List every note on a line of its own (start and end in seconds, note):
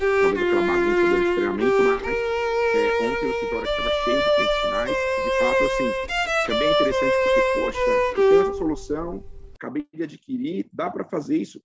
0.00 0.35 G4
0.35 1.58 F4
1.59 2.00 G4
2.03 3.64 A#4
3.64 4.85 D5
4.85 6.08 C5
6.08 6.26 F5
6.26 6.47 E5
6.50 6.90 D5
6.90 7.72 C5
7.73 8.14 B4
8.15 8.56 G4